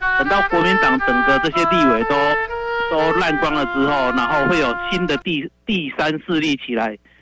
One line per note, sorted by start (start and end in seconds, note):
0.00 0.24 F#4
0.24 0.49 G4
0.49 0.98 A4
0.98 1.48 G4
1.52 1.99 E4
1.99 2.48 A4
2.48 2.97 A#4
2.97 3.22 A4
3.24 3.47 G4
3.47 5.21 F4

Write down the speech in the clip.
等到国民党整个这些立委都都烂光了之后，然后会有新的第第三势力起来，